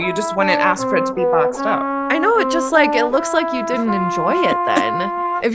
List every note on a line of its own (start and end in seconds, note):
0.00 0.38 E4
0.38 0.77 D4
0.77 1.14 C4
1.14 1.53 B3
1.55 2.33 C#4
2.34 2.72 C4
2.72 3.11 D4
3.12 3.87 E4
3.87 5.43 F4